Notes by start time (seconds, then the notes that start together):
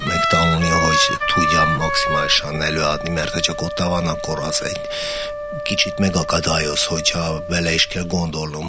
0.00 E5
0.59 C#5
1.19 D5
1.79 C#5
2.38 D5